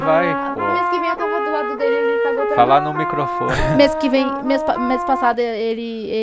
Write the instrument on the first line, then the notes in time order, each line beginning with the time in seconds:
trombone
0.00 C#4
0.58 F4
1.18 G#4
1.79 A#4
2.38 G#4
2.66 F#4
2.95 F4
3.58 D#4
4.14 C#4
4.44 D#4
4.74 F4